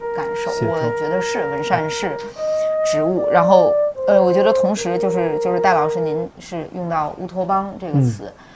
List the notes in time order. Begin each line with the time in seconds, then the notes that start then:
0.00 A#4
2.36 D#5
3.15 D5
3.95 C5
4.77 A#4